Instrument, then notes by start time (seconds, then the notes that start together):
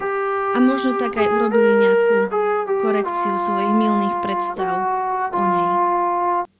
trombone
0.00 G4
1.16 G#4
1.51 A#4
2.31 G#4
2.66 G4
3.04 F4
4.58 F#4
5.32 F4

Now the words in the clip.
a možno tak aj urobili nejakú korekciu svojich milných predstav o nej.